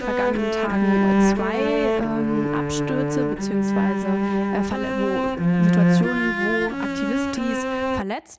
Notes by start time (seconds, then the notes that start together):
0.00 B3
0.36 A3
0.71 G3
1.36 A3
2.03 D3
3.38 G3
4.71 C4
5.38 F3
6.03 F4
6.70 C#4
7.37 C4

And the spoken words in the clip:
vergangenen Tagen zwei ähm, Abstürze beziehungsweise äh, wo Situationen, wo Aktivistis verletzt